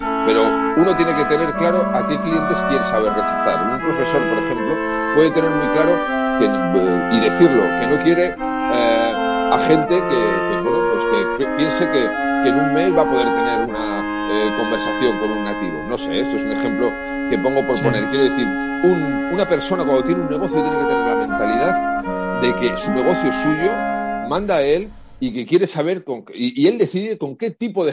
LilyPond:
<<
  \new Staff \with { instrumentName = "flute" } { \time 4/4 \tempo 4 = 79 a'4 b'4 cis''4 d''4 | e''2 c''4 d''4 | e''4 f''2 g''4 | f''4 dis''4 cis''4 dis''4 |
f''4 g''4 gis''2~ | gis''4 f''2.~ | f''2. fis''4 | f''4 dis''2 f''4 | }
  \new Staff \with { instrumentName = "oboe" } { \time 4/4 e'2. fis'4 | e'4 gis'4 a'4 g'4~ | g'4 a'2 c''4~ | c''4 a'4 ais'4 gis'4~ |
gis'4 ais'4 c''2~ | c''4 gis'2.~ | gis'2. ais'4 | f'4 ais'4 gis'2 | }
  \new Staff \with { instrumentName = "clarinet" } { \time 4/4 cis'4 b4 a2 | b4 e'2 d'4 | c'2. dis'4 | c'4 f'2 dis'4 |
cis'2 dis'2~ | dis'4 cis'2.~ | cis'1~ | cis'2 c'4 gis4 | }
  \new Staff \with { instrumentName = "bassoon" } { \time 4/4 a4 gis4 g4 fis4 | gis4 e4 a4 b4 | c'4 f2 c'4 | a4 f4 ais4 c'4 |
cis'4 ais4 gis2~ | gis4 cis'2 cis4~ | cis4 cis'4 c'4 ais4 | gis4 fis4 gis4 cis4 | }
>>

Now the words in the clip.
Pero uno tiene que tener claro a qué clientes quiere saber rechazar. Un profesor, por ejemplo, puede tener muy claro eh, y decirlo, que no quiere eh, a gente que, bueno, pues que piense que, en un mes va a poder tener una eh, conversación con un nativo. No sé, esto es un ejemplo que pongo por poner. Quiero decir, una persona cuando tiene un negocio tiene que tener la mentalidad de que su negocio es suyo, manda a él y que quiere saber con, y, él decide con qué tipo de